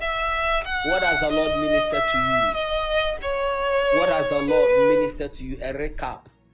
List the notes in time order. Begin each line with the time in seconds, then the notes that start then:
0.00 E5
0.64 F#5
1.29 D#5
1.92 E5
2.53 D#5
3.21 C#5
4.47 B4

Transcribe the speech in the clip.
What has the Lord ministered to you? What has the Lord ministered to you? A recap.